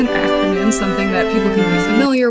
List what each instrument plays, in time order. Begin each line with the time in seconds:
0.00 cello B3, violin D5
0.06 viola D4, violin G4
0.53 cello C4, viola C4, violin E5
0.80 cello B3
1.06 cello A3, violin A4
1.32 cello G3
1.56 cello F3, viola D4, violin F5
1.82 cello G3